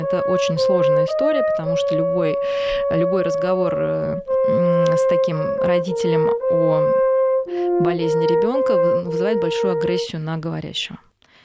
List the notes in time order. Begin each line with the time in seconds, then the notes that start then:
0.00 C#5
0.55 C5
1.08 D#5
1.63 C#5
4.26 C5
5.31 C#5
5.57 C5
5.87 A#4
6.39 C5
7.46 F4
7.98 A#4
8.51 C5
9.05 A#4